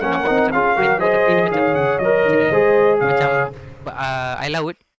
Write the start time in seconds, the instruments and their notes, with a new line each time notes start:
0.00 tuba A#3, trombone C#4, horn A#4, trumpet F#5
0.26 tuba C4, trombone D#4
0.51 tuba C#4, trombone F4, horn G#4, trumpet F5
0.75 tuba F#3, trombone F#4, horn A#4
0.98 trombone G#4, horn C5, trumpet D#5
1.26 tuba F3
1.50 tuba D#3, horn C#5, trumpet F5
1.74 tuba C#3, trumpet F#5
1.98 tuba F#3, trombone A#4, trumpet D#5
2.25 tuba D#3
2.49 tuba G#3, trombone G#4, horn C5
2.99 tuba C#3, horn C#5, trumpet F5